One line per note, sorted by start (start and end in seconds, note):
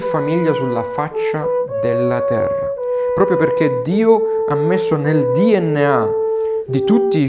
0.00 1.10 B4
1.11 1.39 A4
1.40 1.68 B4
1.68 2.77 C#5
2.77 3.88 B4
3.89 5.00 A4
5.00 5.56 B4
5.58 6.66 A4
6.66 7.22 G4